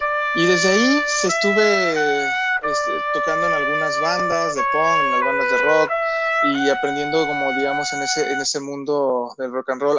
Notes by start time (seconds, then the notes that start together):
0.00 D5
1.28 E5
1.95 F#5
2.62 D5
4.56 C#5
5.21 B4
5.88 E5
6.54 F#5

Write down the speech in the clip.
Y desde ahí se estuve este, tocando en algunas bandas de punk, en las bandas de rock y aprendiendo como digamos en ese, en ese mundo del rock and roll.